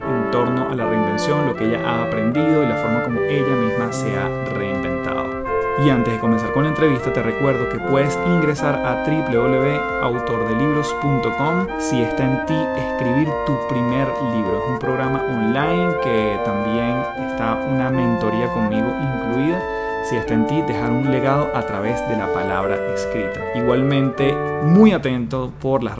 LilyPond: <<
  \new Staff \with { instrumentName = "trumpet" } { \time 4/4 \tempo 4 = 77 a'4 d''4 e''4 f''4 | d''4 e''2 c''4 | d''4 e''4 f''4 g''4 | f''4 d''4 f''4 g''4 |
a''4 ais''2 g''4 | f''8 g''2~ g''8 a''4 | g''4 a''4 fis''2 | g''8 fis''8 e''2 d''4 | }
  \new Staff \with { instrumentName = "horn" } { \time 4/4 e'4 a'8 b'8 cis''4 d''4 | b'4 c''2. | ais'2 a'4 c''4~ | c''4 ais'2. |
c''4 d''2 g'4 | c''4 d''4 c''2~ | c''8 ais'8 a'2 d''4~ | d''2 cis''4 a'4 | }
  \new Staff \with { instrumentName = "trombone" } { \time 4/4 cis'4 d'4 g'4 a'4 | g'2. f'4~ | f'4 g'4 c'4 dis'4 | c'4 f'2 dis'4~ |
dis'4 f'2 e'4 | f'2 e'4 f'4 | e'2 d'4 a'4 | d'4 b'4 a'8 g'8 fis'4 | }
  \new Staff \with { instrumentName = "tuba" } { \time 4/4 g4 f4 e4 d4 | g4 c4 c'4 a4 | ais4 g4 f4 c'4 | a4 ais2 dis'8 d'8 |
c'4 ais4. a8 ais8 g8 | a4 ais4 c'4 f4 | c'4 cis'4 d'4. cis'8 | b8 a8 g4 a4 d4 | }
>>